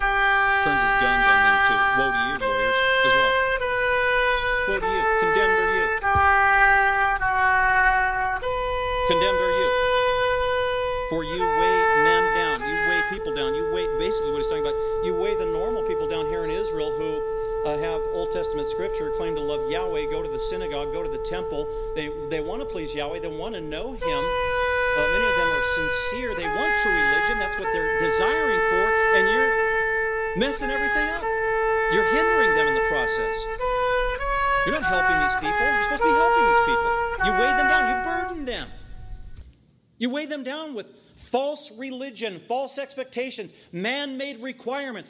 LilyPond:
\new Staff \with { instrumentName = "oboe" } { \time 4/4 \tempo 4 = 50 g'2 c''4 b'4 | a'4 g'4 fis'4 b'4~ | b'4. a'4 gis'8 a'4~ | a'1~ |
a'1 | b'2 gis'4 a'4~ | a'4. gis'8 a'2 | b'8 cis''8 fis'8 gis'8 ais'4 fis'4 | }